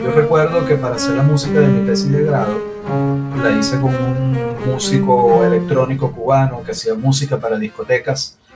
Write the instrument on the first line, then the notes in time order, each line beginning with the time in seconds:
double bass
0.00 A#3
0.47 C4
0.95 C#4
1.45 G3
2.40 G#3
2.87 C#3
3.37 C#4
3.85 C4
4.32 A#3
4.59 G#3
4.82 G3
5.31 F3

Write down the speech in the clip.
Yo recuerdo que para hacer la música de mi tesis de grado, la hice con un músico electrónico cubano que hacía música para discotecas,